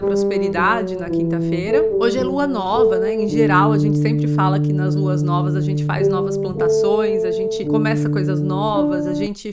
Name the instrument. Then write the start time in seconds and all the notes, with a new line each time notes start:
tuba
0.00 G3
0.56 F#3
1.08 E3
1.67 A3
1.90 G3
2.18 F#3
2.74 A3
3.28 D3
5.97 G3
6.56 A3
7.63 D3
8.73 D4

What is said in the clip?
prosperidade na quinta-feira. Hoje é lua nova, né? Em geral, a gente sempre fala que nas luas novas a gente faz novas plantações, a gente começa coisas novas a gente